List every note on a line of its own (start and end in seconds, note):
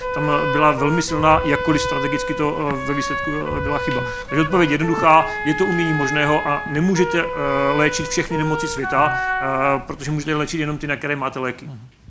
0.00 0.76 B4
0.76 1.03 A#4
1.07 2.66 B4
2.66 3.44 C#5
3.44 4.24 B4
4.27 4.49 C#5
4.49 4.76 B4
4.80 5.07 A4
5.08 6.94 G#4
6.94 7.19 A#4
7.19 8.26 B4
8.29 8.81 A#4
8.81 9.88 F#4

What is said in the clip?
tam byla velmi silná, jakkoliv strategicky to ve výsledku byla chyba. Takže odpověď jednoduchá, je to umění možného a nemůžete uh, léčit všechny nemoci světa, uh, protože můžete léčit jenom ty, na které máte léky.